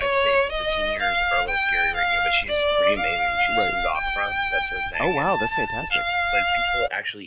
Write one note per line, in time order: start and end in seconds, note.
0.00 0.49 C#5
0.49 0.98 D#5
0.99 1.47 F5
1.47 1.94 G5
1.94 2.43 F5
2.48 2.96 D5
2.96 3.94 F5
3.94 4.92 G5
4.93 5.90 A5
5.90 6.88 F5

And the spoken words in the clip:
I have to say the teen years are a little scary right now, but she's pretty amazing. She right. sings opera, that sort of thing. Oh wow, that's fantastic. When people actually